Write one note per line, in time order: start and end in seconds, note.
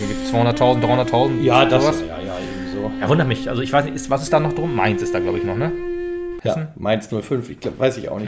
0.00 0.52 C4
0.52 1.03 D4
1.03 2.10 E4
2.13 4.26 C4
4.26 6.39 F4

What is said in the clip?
Irgendwie 200.000, 300.000. Ja, das sowas. ja, ja, ja, irgendwie so. Ja, wundert mich. Also ich weiß nicht, ist, was ist da noch drum? Mainz ist da, glaube ich, noch, ne? Ja, Mainz 05, ich glaub, weiß ich auch nicht.